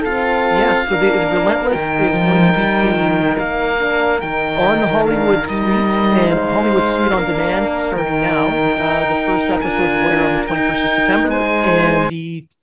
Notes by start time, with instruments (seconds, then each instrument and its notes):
0.00 horn C4, cello F4, flute A4, oboe F5
0.86 cello A#3, horn D4, flute A#4
1.72 cello D#3, horn D#4, oboe G5
2.12 cello F3
2.55 cello G3
2.94 cello D#3
3.38 cello A#3, oboe F5
3.78 horn D4
4.20 cello D#3, horn D#4, oboe G5
5.05 horn D4, oboe F5
5.44 cello G3, horn D#4, oboe D#5
6.28 cello G#3, flute C5, oboe F5
7.14 cello A#3, horn D4, flute A#4
7.95 cello D#3, horn D#4, oboe G5
8.77 cello D#4
9.60 cello D4, horn F4, oboe G#5
10.47 cello D#4, horn D#4, oboe G5
11.27 cello G#3, flute C5, oboe G#5